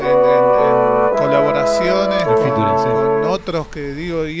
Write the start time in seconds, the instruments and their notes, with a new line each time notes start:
0.00 bassoon B3, trombone F#4, saxophone B4, flute D5
0.55 bassoon A3
1.11 bassoon G#3, trombone E4, flute E5
1.97 flute D5
2.23 bassoon A3, saxophone A4, flute C#5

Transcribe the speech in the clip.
en, en- en colaboraciones con, featuring, sí. con otros que digo, ¿y